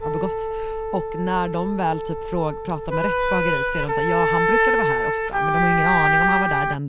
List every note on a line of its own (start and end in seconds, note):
0.00 2.89 A4
2.89 3.86 B4
3.87 5.32 A4
5.32 6.76 G4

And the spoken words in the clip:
har begåtts. Och när de väl typ fråg, pratar med rätt bageri så är de så här, ja han brukade vara här ofta, men de har ju ingen aning om han var där den